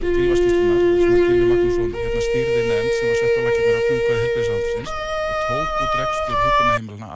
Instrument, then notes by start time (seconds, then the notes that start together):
viola
0.02 F4
1.94 A#4
4.85 D#5
6.30 D5